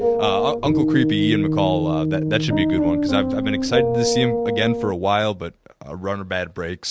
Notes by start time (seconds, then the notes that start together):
0.00 A#3
0.64 D#3
2.50 D#4
2.77 D4
3.08 C4
3.71 A#3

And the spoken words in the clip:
Uh, Uncle Creepy, Ian McCall, uh, that that should be a good one because I've I've been excited to see him again for a while, but a runner bad breaks.